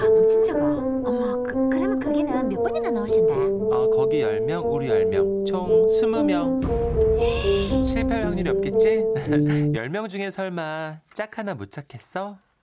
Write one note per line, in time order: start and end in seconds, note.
0.00 0.50 A3
0.53 0.76 D4
0.76 1.02 C4
1.02 1.53 B3
1.53 2.04 C4
2.05 2.31 D4
2.32 2.56 C4
2.56 3.07 A#3
3.08 3.33 A3
3.34 3.59 G3
3.59 4.61 A3
4.61 4.87 A#3
4.87 5.12 A3
5.12 5.63 G3
5.67 6.15 A3
6.15 6.40 D4
6.40 6.65 C4
6.68 6.93 A#3
6.94 7.18 A3
7.18 7.42 A#3
7.42 7.68 G3
7.69 8.20 C4
8.22 8.47 F3
8.47 8.72 G3
8.72 9.23 A3
9.26 9.76 D3